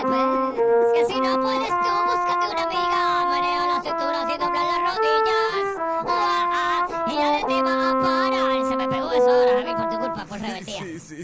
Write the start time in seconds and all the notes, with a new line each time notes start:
0.00 C4
0.54 A#3
1.12 C4
1.68 F4
2.50 E4
2.73 F4
3.88 E4
4.39 F4
4.95 A4
5.51 G4
5.76 E4
6.07 F4
6.90 E4
7.13 D4
7.45 C4
9.09 B3
9.63 E4